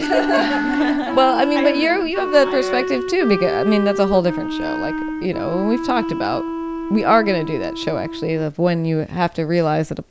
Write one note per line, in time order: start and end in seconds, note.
0.00 1.05 D4
1.05 2.11 E4
2.11 3.16 F#4
3.16 4.21 G4
4.22 5.27 D#4
5.29 8.44 E4